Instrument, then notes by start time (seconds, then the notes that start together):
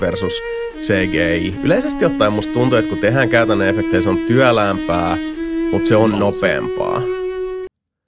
viola
0.00 A#4
0.73 D#4
1.53 C#4
2.28 D#4
3.05 E4
4.58 D#4
5.35 E4
6.13 F#4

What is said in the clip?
versus CGI. Yleisesti ottaen musta tuntuu, että kun tehdään käytännön efektejä, se on työlämpää, mutta se on No, no, nopeampaa.